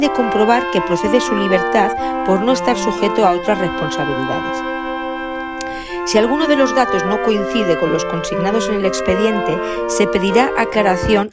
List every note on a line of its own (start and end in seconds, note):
0.00 0.48 E4
0.00 0.49 G4
0.00 0.97 C5
0.00 0.51 G5
0.48 0.72 F4
0.48 1.96 F4
0.48 1.48 A5
0.74 0.99 E4
0.97 1.24 D4
0.97 1.95 D5
1.24 1.47 C4
1.47 1.96 A#3
1.47 2.45 G5
1.96 2.46 C4
1.96 2.43 E4
1.96 6.35 C5
2.43 2.69 F3
2.43 3.41 F4
2.43 3.43 A5
2.69 2.94 G3
2.95 3.19 A3
3.19 3.43 F3
3.42 5.87 C4
3.42 5.86 E4
3.42 5.86 G5
5.86 6.84 F4
5.86 6.12 F4
5.86 6.83 A5
6.12 6.35 E4
6.35 6.58 D4
6.35 7.32 D5
6.58 6.82 C4
6.83 7.33 B3
6.83 7.82 G4
6.83 7.06 G5
7.06 7.30 F5
7.32 7.82 C4
7.32 8.30 C5
7.32 7.82 E5
7.82 8.30 F3
7.82 8.28 A4
7.82 8.81 D5
8.28 8.79 G3
8.28 9.26 G4
8.28 8.79 B4
8.80 9.05 C4
8.80 9.79 C5
8.80 9.29 D#5
9.05 9.29 A#3
9.28 9.74 A3
9.28 10.26 F4
9.28 9.53 F5
9.54 9.77 D#5
9.74 10.22 A#3
9.74 10.25 D5
9.81 10.76 A#4
10.27 10.73 D#3
10.27 10.74 G4
10.27 11.23 C5
10.73 11.22 F3
10.73 10.96 F4
10.73 11.23 A4
10.96 11.21 D#4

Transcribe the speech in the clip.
de comprobar que procede su libertad por no estar sujeto a otras responsabilidades. Si alguno de los datos no coincide con los consignados en el expediente, se pedirá aclaración